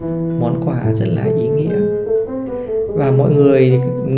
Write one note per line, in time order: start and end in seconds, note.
0.00 0.81 E3
0.82 1.22 A2
1.22 1.63 A3
1.65 2.05 G#3
2.05 2.26 A3
2.27 2.47 C4
2.47 2.66 B3
2.66 2.87 A3
2.87 3.27 G#3
3.27 3.68 A3
3.69 4.10 B3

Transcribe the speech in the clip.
món quà rất là ý nghĩa. Và mọi người,